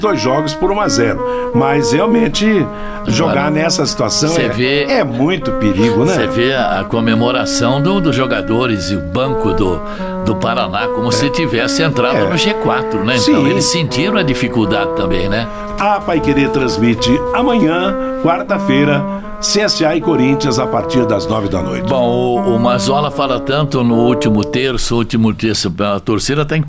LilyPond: \new Staff \with { instrumentName = "bassoon" } { \time 4/4 \tempo 4 = 78 dis'4 cis'8 b8 ais4 gis4 | fis4 gis4 cis4 c'8 ais8 | c'8 gis8 cis'2. | a8 gis8 fis4 b4 cis'8 b8 |
a4 b4 b,4 e4 | gis4 a4 b4 c'4 | g4 gis4 a4 e4 | fis4 g4 cis4 d4 | }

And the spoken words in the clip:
dois jogos por 1 a 0 Mas realmente Agora, jogar nessa situação é, vê, é muito perigo, né? Você vê a comemoração do, dos jogadores e o banco do, do Paraná como é. se tivesse entrado no G4, né? Então Sim. eles sentiram a dificuldade também, né? A Pai Querer transmite amanhã, quarta-feira CSA e Corinthians a partir das nove da noite. Bom, o, o Mazola fala tanto no último terço, último terço, a torcida tem que